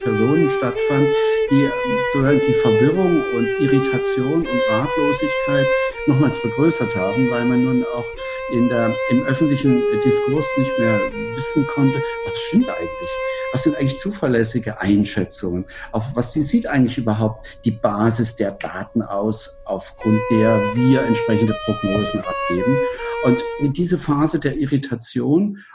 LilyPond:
\new Staff \with { instrumentName = "violin" } { \time 4/4 \tempo 4 = 81 g'4 a'4 b'4 a'4 | g'2 c''8 b'8 c''4 | ais'2. c''4~ | c''4 gis'4 c''4 ais'4~ |
ais'4 c''2 cis''4~ | cis''1~ | cis''2. b'4 | ais'4 dis''4 cis''8 b'8 ais'4 | }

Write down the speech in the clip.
Personen stattfand, die ähm, sozusagen die Verwirrung und Irritation und Ratlosigkeit nochmals vergrößert haben, weil man nun auch in der, im öffentlichen Diskurs nicht mehr wissen konnte, was stimmt eigentlich? Was sind eigentlich zuverlässige Einschätzungen? Auf was sieht eigentlich überhaupt die Basis der Daten aus? Aufgrund der wir entsprechende Prognosen abgeben. Und diese Phase der Irritation,